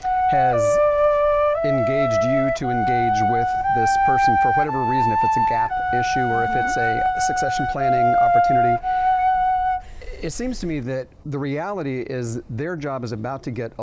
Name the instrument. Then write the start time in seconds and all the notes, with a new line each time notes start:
flute
0.00 F#5
0.52 D5
1.54 E5
2.61 F#5
3.62 G5
4.66 A5
5.68 F#5
7.76 F5
8.79 F#5